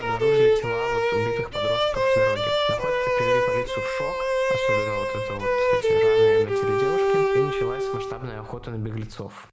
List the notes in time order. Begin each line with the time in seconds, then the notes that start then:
0.00 A#4
0.19 A4
0.62 A#4
1.52 D5
1.94 C5
2.35 D5
2.78 B4
3.66 C5
5.39 B4
5.82 A4
6.47 G4